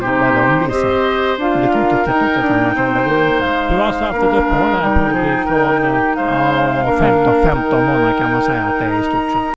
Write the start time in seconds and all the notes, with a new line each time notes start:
0.00 C3 D#4 G4 C5
0.68 C4 G4 C5 D#5
1.37 D4 F4 F5
1.73 A#4
2.06 D#4 G5
2.40 D4
2.74 C4 C5
3.07 A#3
3.40 G#3 F5
4.12 A#3 D4 A#4
4.47 G#3
4.79 G3 D#4 G5
5.11 F3 G#4
5.45 D#3 A#4
5.82 G4
6.15 G#3 C5 F5
6.83 A#3 D4 A#4
7.51 D#3 D#4 G5
8.85 D#4 A#5